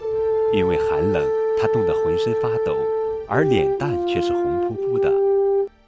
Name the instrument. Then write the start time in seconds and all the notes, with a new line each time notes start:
horn
0.00 A4
3.30 G4
3.78 F4
4.74 G4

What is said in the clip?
因为寒冷，他冻得浑身发抖，而脸蛋却是红扑扑的。